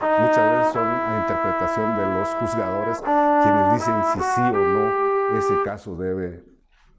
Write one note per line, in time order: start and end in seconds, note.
0.01 0.74 D#4
0.74 3.01 E4
3.05 3.79 D4
3.79 4.17 E4
4.18 4.53 F#4
4.53 5.67 G4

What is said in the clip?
muchas veces son a interpretación de los juzgadores quienes dicen si sí o no ese caso debe